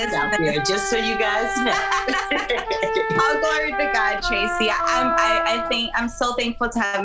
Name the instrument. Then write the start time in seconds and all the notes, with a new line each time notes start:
oboe
0.00 G#4
0.55 G4
2.65 A4
3.70 G4
4.22 F4
4.77 E4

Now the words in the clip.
business. out there, just so you guys know. All glory to God, Tracy. I'm I, I think I'm so thankful to have